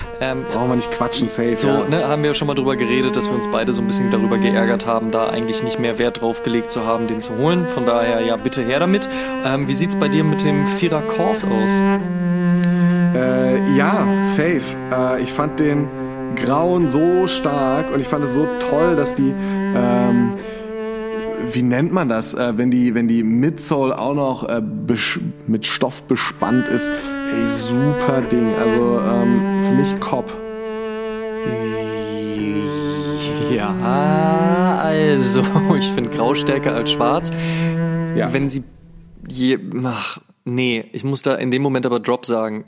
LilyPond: \new Staff \with { instrumentName = "cello" } { \time 4/4 \tempo 4 = 50 ais4 a4 gis4 g4 | a4 ais4 b4 c'4 | g4 a8 g8 f4 g4 | c2 c'4 b4 |
g4 a4 d2~ | d2 d'8 cis'8 b8 a8 | g4 a2 d4 | fis4 g4 d4 e4 | }